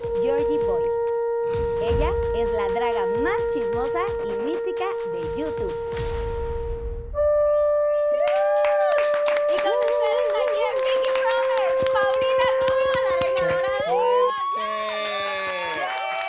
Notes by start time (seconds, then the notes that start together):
0.00 A#4
7.14 D5
10.71 C5
13.87 B4